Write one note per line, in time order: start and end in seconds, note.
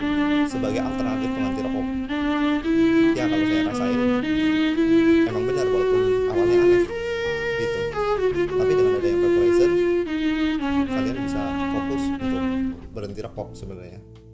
0.00 0.49 D4
0.49 2.09 C4
2.09 2.62 D4
2.64 3.16 E4
3.16 3.69 D#4
3.70 4.23 B3
4.23 4.75 D#4
4.75 5.29 E4
5.30 6.33 F#4
6.33 6.86 F4
6.89 7.93 A#4
7.93 8.18 G#4
8.18 8.31 F#4
8.35 8.48 F4
8.49 8.99 F#4
8.99 10.05 F4
10.05 10.59 D#4
10.59 10.86 C#4
10.86 11.13 C4
11.15 12.19 C#4
12.19 12.72 C4